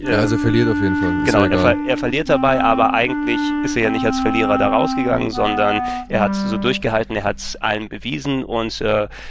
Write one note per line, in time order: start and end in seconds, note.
0.00 2.24 D4
2.24 3.00 C4
3.03 3.79 D4
3.79 5.29 C4
5.29 6.05 B3
6.07 6.83 G3